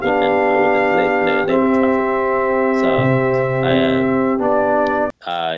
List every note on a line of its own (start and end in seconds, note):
0.00 1.47 B3
0.00 1.48 D4
0.00 5.10 G4
0.00 1.47 F5
1.47 2.93 C4
1.47 4.38 C4
1.47 4.41 E5
2.97 3.67 C3
3.67 4.39 C4
4.38 5.10 B3
4.38 5.10 D4
4.38 5.10 D5